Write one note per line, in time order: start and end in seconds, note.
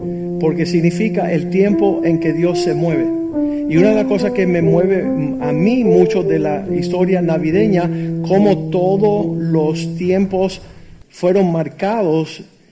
0.00 1.67 F3
1.69 2.48 E4
2.48 2.89 F4
2.89 3.31 E4
3.32 3.74 D4
3.75 4.16 C4
4.16 4.58 B3
4.60 5.02 G3
5.02 5.40 C4
5.40 5.81 B3
5.82 6.22 A3
6.22 6.63 G3
6.66 7.49 F3
7.51 8.33 E3
8.33 9.15 D#3
9.15 9.98 E3